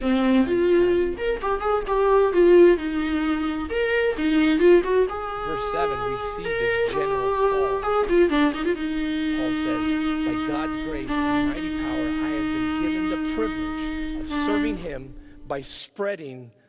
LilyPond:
\new Staff \with { instrumentName = "viola" } { \time 4/4 \tempo 4 = 130 c'4 f'4. ais'8 g'8 gis'8 | g'4 f'4 dis'2 | ais'4 dis'4 f'8 fis'8 gis'4~ | gis'2 ais'4 g'4~ |
g'4 gis'8 f'8 d'8 dis'16 f'16 dis'4~ | dis'1 | d'4 dis'2.~ | dis'2. d'4 | }